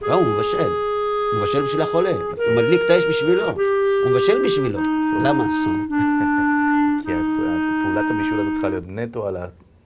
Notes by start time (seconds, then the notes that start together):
0.01 G#4
2.36 A#4
3.55 G4
4.72 D#4
5.87 D4
7.02 D#4